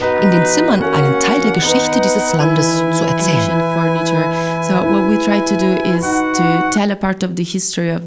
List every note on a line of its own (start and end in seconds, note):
0.00 0.76 B3
0.00 0.78 D#4
0.00 1.59 F#4
0.00 0.80 B4
0.80 1.60 A#3
0.80 1.60 C#4
0.80 2.40 F#5
1.59 2.39 B3
1.59 2.40 D#4
1.59 6.78 B4
2.39 4.79 E3
2.39 6.00 E4
2.39 6.00 G#5
4.81 6.01 E4
6.00 6.78 D#4
6.00 6.78 F#4
6.00 6.78 F#5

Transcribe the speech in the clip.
in den Zimmern einen Teil der Geschichte dieses Landes zu erzählen. So what we try to do is to tell a part of the history of